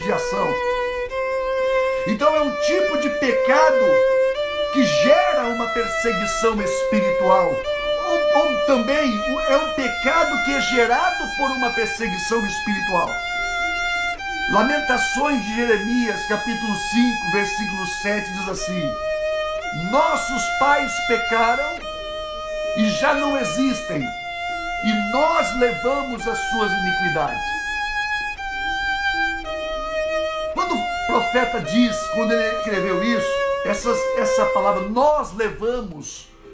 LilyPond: \new Staff \with { instrumentName = "violin" } { \time 4/4 \tempo 4 = 55 b'4 c''4 d''4 c''4 | d''4 e''4 c''4 d''4 | dis''4 f''4 g''4 gis''4 | f''4 g''4 gis''2~ |
gis''4 dis''4 f''2 | dis''2 f''2 | g''4 gis''4 g''4 dis''4 | f''4 dis''4 cis''4 c''4 | }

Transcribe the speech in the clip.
de ação. Então é um tipo de pecado que gera uma perseguição espiritual. Ou, ou, também é um pecado que é gerado por uma perseguição espiritual. Lamentações de Jeremias, capítulo 5, versículo 7, diz assim: Nossos pais pecaram e já não existem, e nós levamos as suas iniquidades. Quando profeta diz, quando ele escreveu isso, essas, essa palavra, nós levamos,